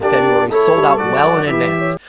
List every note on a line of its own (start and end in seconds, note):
0.00 0.48 A#3
0.00 0.50 D4
0.00 0.49 G4
0.00 0.52 D5
0.49 0.74 A3
0.49 0.98 E4
0.49 1.48 A4
0.49 0.97 C#5
0.74 0.99 G3
0.97 1.48 F#4
0.97 1.46 D5
1.04 1.47 F#3
1.46 1.97 E3
1.46 1.97 G4
1.46 1.74 B4
1.46 1.96 E5
1.77 1.97 C#5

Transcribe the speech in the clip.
February sold out well in advance,